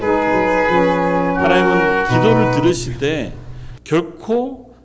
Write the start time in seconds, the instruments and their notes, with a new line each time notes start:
0.00 tuba G#3, saxophone D#4, oboe G#4, violin B4
0.32 tuba F#3
0.68 tuba F3, saxophone C#4
1.34 tuba F#3, oboe F#4, violin A#4
2.07 tuba B2, saxophone D#4, violin B4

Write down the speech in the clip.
확인하세요. 하나님은 기도를 들으시되 결코